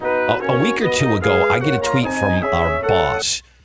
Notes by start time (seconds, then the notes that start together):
0.00 B3 D#4 F#4 B4
0.40 A#3 C#4 C#5
0.80 B3 D#5
0.99 A#3 D#4
1.21 G#3 G#4 B4 F5
1.60 A#3 F#4 C#5 F#5
1.81 F4 A#5
2.01 C4 D#4 D#5 G#5
2.40 C#4 G#4 C#5 E5
2.82 A3 A4 F#5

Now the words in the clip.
a, a week or two ago, I get a tweet from our boss,